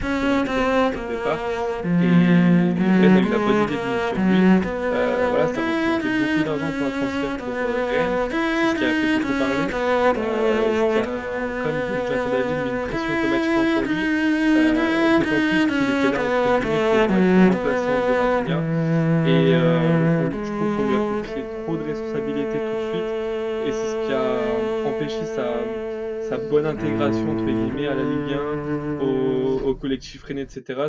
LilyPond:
\new Staff \with { instrumentName = "cello" } { \time 4/4 \tempo 4 = 65 cis'8 c'8 ais4 f4 fis8 gis8 | ais8 fis8 b4 e'8 dis'8 cis'4 | b4 e'8 dis'8 cis'8 b8 a4 | b2 e'4 dis'4 |
e'8 dis'8 cis'8 b8 a8 fis8 b4 | e2 gis4 a4~ | a1~ | a4 a,4 d2 | }